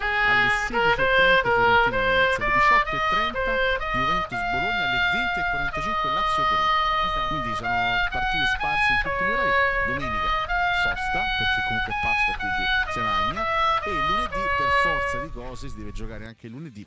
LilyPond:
\new Staff \with { instrumentName = "oboe" } { \time 4/4 \tempo 4 = 126 gis'4. ais'8 c''4 ais'4 | c''4 d''4 dis''4 c''4 | dis''4 f''2. | dis''1 |
f''4 fis''4 gis''4 cis''4~ | cis''4 dis''4 f''4 fis''4~ | fis''4 gis''4 fis''4 dis''4 | e''4 dis''4 cis''2 | }